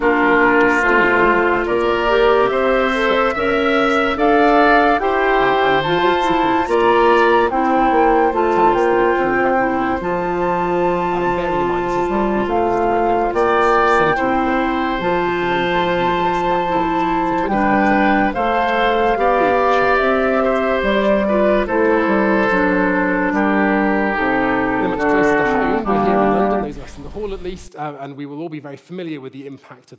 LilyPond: <<
  \new Staff \with { instrumentName = "flute" } { \time 4/4 \tempo 4 = 72 ais'4 c''4 d''4 e''4~ | e''4 f''4 g''4 a''4 | ais''4 g''4 a''8 g''4. | a''2. f''4 |
g''2 a''2~ | a''4 g''4 f''2 | e''4 d''4 c''2 | ais'4 a'2 g'4 | }
  \new Staff \with { instrumentName = "oboe" } { \time 4/4 f'2 ais'4 c''4 | e''4 d''4 c''2 | d''4 c''2.~ | c''1 |
d''4 c''2.~ | c''4 b'4 c''4 d''4~ | d''8 c''4 b'8 a'2 | g'2 fis'4 d'4 | }
  \new Staff \with { instrumentName = "clarinet" } { \time 4/4 d'4 f'4. g'4 a'8 | ais'4 a'4 g'4 f'8 e'8 | f'4 e'4 f'4. e'8 | f'1~ |
f'4 e'4 f'2 | e'4 d'4 a'4 g'4~ | g'4. f'8 e'4 d'4~ | d'4 dis'4 d'8 c'8 ais4 | }
  \new Staff \with { instrumentName = "bassoon" } { \time 4/4 ais4 a4 ais4 c'4 | cis'4 d'4 e'4 f'4 | ais4 c'8 ais8 a8 ais8 c'4 | f2~ f8 g8 a4 |
ais4 c'4 f2~ | f4 g4 a4 b4 | c'4 g4 a8 g8 fis4 | g4 c4 d4 g4 | }
>>